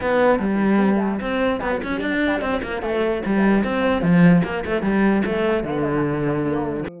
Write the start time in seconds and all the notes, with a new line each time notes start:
0.00 B3
0.39 G3
1.20 C4
1.61 B3
1.83 C#4
2.01 D4
2.41 C4
2.63 A#3
2.82 A3
3.25 G3
3.64 C4
4.02 F3
4.43 A#3
4.65 A3
4.82 G3
5.25 A3
5.63 D3